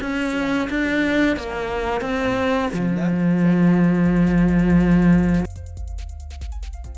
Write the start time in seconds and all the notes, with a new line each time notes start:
0.00 C#4
0.69 D4
1.36 A#3
2.01 C4
2.72 F3